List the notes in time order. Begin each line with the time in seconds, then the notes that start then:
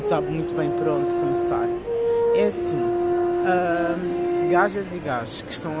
0.00 G#4
0.15 F#4
0.37 F4
1.83 A#4
2.52 F4
3.64 E4
3.99 F4